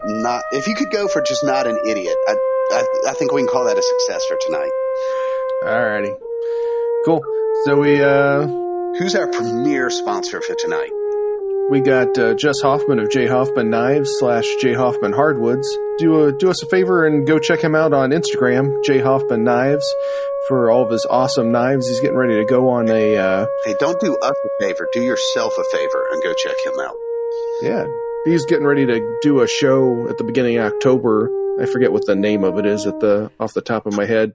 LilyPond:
\new Staff \with { instrumentName = "horn" } { \time 4/4 \tempo 4 = 58 dis''4 d''4 c''4 b'4 | c''2 ais'4 a'4 | f'2 ais'8 gis'8 g'4 | gis'1 |
ais'4. gis'4. cis''4~ | cis''4 c''4 cis''2 | c''2 ais'2~ | ais'4. gis'8 g'4 dis'4 | }